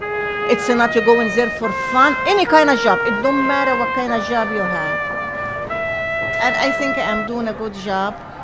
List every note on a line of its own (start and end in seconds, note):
0.00 0.79 G#4
0.79 1.60 D#5
1.63 2.44 C5
2.46 3.22 A#4
3.22 4.04 C5
4.07 5.69 D5
5.69 7.28 E5